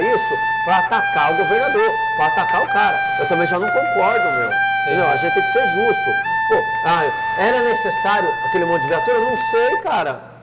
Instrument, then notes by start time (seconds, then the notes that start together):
trumpet
0.00 A5
0.90 G5
1.77 A5
2.67 G5
3.61 F5
4.50 G5
6.23 A5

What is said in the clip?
isso para atacar o governador, para atacar o cara. Eu também já não concordo, meu. Entendeu? A gente tem que ser justo. Pô, ah, era necessário aquele monte de viatura? Não sei, cara.